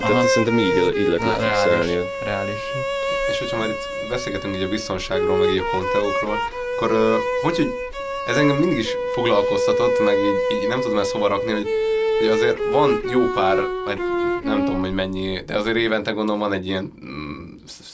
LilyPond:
\new Staff \with { instrumentName = "violin" } { \time 4/4 \tempo 4 = 129 c''4 ais'4 gis'8 ais'8 c''4 | cis''1~ | cis''2. gis'4 | ais'8 b'8 cis''8 ais'8 b'2~ |
b'4 cis''2 b'4~ | b'1~ | b'4 a'2 gis'4 | fis'2 f'4 cis'4 | }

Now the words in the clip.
Aha. Tehát szerintem így, így lehet lefixálni. reális, reális. És hogyha már itt beszélgetünk így a biztonságról, meg így a konteókról, akkor hogy, hogy ez engem mindig is foglalkoztatott, meg így, így nem tudom ezt hova rakni, hogy, hogy azért van jó pár, nem tudom, hogy mennyi, de azért évente gondolom van egy ilyen mm,